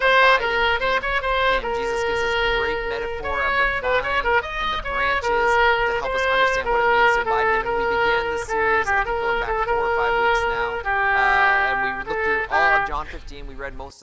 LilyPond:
\new Staff \with { instrumentName = "oboe" } { \time 4/4 \tempo 4 = 149 c''4 ais'4 c''8 cis''8 c''4 | ais'1 | cis''4. b'8 cis''8 ais'8 dis''4 | cis''4 ais'2 c''4~ |
c''8 ais'4. a'4 ais'4~ | ais'4 a'4 g'8 ais'4 a'8 | ais'2. g'4~ | g'2 a'4 g'4 | }